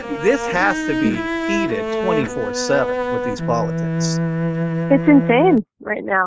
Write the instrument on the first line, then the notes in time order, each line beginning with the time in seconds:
cello
0.00 A#3
0.57 D#4
1.14 E4
1.69 A3
2.26 B3
3.38 E3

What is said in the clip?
this has to be heated 24 seven with these politics. It's insane right now.